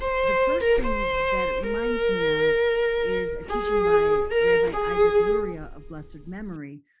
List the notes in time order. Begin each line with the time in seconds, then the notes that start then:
0.00 C5
0.61 A#4
0.83 C5
1.63 A#4
3.49 G#4
4.30 A#4
4.73 G#4